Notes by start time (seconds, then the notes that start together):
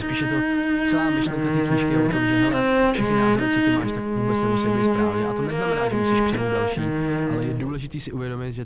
0.00 D#4
1.26 D#3
2.12 D#4
2.52 C4
2.97 G#3
3.38 D#4
3.83 G#3
5.49 A#3
5.90 G#3
6.36 A#3
6.76 D#3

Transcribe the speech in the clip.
spíše to, celá myšlenka té knížky je o tom, že hele, všechny názory, co ty máš, tak vůbec nemusí být správně. A to neznamená, že musíš přijmout další, ale je důležité si uvědomit, že